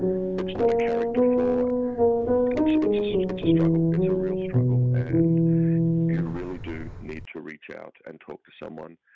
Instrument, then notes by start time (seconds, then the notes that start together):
tuba
0.00 F#3
0.59 A#3
1.14 B3
1.97 A#3
2.26 B3
2.55 D#4
2.83 G#3
3.12 F#3
3.43 E3
3.96 F#3
4.53 B2
5.09 E3